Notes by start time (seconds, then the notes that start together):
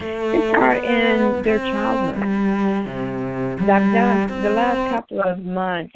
0.00 A3
0.72 B3
1.46 C4
2.14 G3
2.85 C3
3.59 G3
4.29 C4